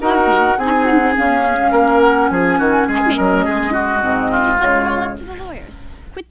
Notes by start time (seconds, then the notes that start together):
0.00 D#4 F#4 A#4 F#5
0.57 C4 D#4 G#4 G#5
0.84 F#5
1.16 C#4 F5
1.71 A#3 A#4
2.00 F#5
2.29 F3 G#4 G#5
2.58 D#3 F#4
2.87 G#3 G#4
3.15 F#3 A#4 D#5
3.44 G#3 G#4
3.73 F#4
4.00 G#2 C4
4.30 F4
4.59 C#3 G#3 C#5